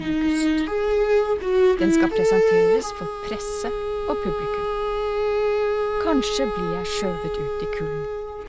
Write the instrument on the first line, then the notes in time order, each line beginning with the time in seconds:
viola
0.00 D#4
0.67 G#4
1.41 F#4
1.78 E4
2.10 A4
2.81 G#4